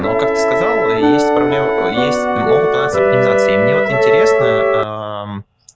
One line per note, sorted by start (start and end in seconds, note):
0.00 0.97 C#4
0.00 0.96 E4
0.00 1.93 A4
0.00 0.99 E5
0.96 1.45 D4
0.96 1.47 D4
0.96 2.93 F#5
1.47 1.94 C#4
1.47 1.95 E4
1.93 2.43 B3
1.93 2.91 F#4
1.93 3.86 D5
2.44 2.92 A3
2.91 3.88 G3
2.91 3.88 B4
2.91 4.83 E5
3.88 4.83 A3
3.88 4.38 A4
3.88 4.83 C#5
4.38 4.83 G4